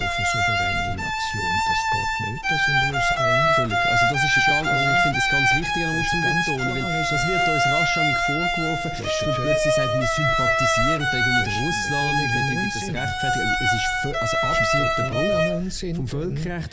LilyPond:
\new Staff \with { instrumentName = "violin" } { \time 4/4 \tempo 4 = 123 f''2 a''2~ | a''4 g''4 f''8 e''4 f''8~ | f''8 g''4 f''4 g''4 gis''8~ | gis''4. f''2~ f''8~ |
f''2~ f''8 dis''4.~ | dis''8 e''2 fis''4 gis''8~ | gis''2~ gis''8 fis''4.~ | fis''4 e''2 dis''4 | }